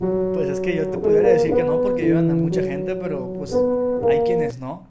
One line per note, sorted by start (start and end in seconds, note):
0.00 1.00 F#3
1.02 1.22 G#3
1.22 1.47 A#3
1.51 2.00 B3
2.00 2.50 E3
2.50 3.50 F#3
3.51 4.01 B3
4.02 4.50 A#3